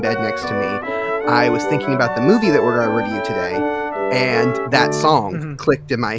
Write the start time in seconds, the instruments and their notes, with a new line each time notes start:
0.00 tuba A#3, trombone F#4, horn C#5, trumpet F#5
0.41 tuba B3, horn B4, trumpet D5
0.82 tuba C#4, trombone E4, horn A4, trumpet E5
1.20 tuba D4, trombone D4, trumpet F#5
1.62 tuba G3, horn B4
1.81 trombone E4, horn C#5
2.02 tuba F#3, trombone F#4, horn D5, trumpet A5
2.20 tuba G3
2.41 tuba A3, trombone E4, horn C#5
2.71 horn D5
2.80 tuba B3, trombone D4, trumpet G5
3.10 tuba C#4, trombone E4, horn A4
3.49 trombone D4, tuba D4, trumpet F#5
3.91 tuba G3, horn B4, trumpet E5
4.29 tuba A3, trombone C#4, horn A4
4.50 horn G4
4.71 tuba D3, trombone A3, horn F#4, trumpet D5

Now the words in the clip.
bed next to me. I was thinking about the movie that we're going to review today, and that song Mhm. clicked in my